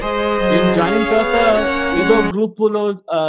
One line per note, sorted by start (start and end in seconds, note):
0.00 0.40 G#3
0.00 1.54 G#4
0.00 0.77 C5
0.00 0.78 D#5
0.40 0.79 F#3
0.78 1.14 C#4
0.78 2.31 C#5
0.78 1.54 F5
1.14 1.52 B3
1.54 1.95 A#3
1.54 2.31 C#4
1.54 2.31 F#5
1.95 2.31 G#3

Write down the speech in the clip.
నేను జాయిన్ అయిన తర్వాత ఏదో గ్రూపులో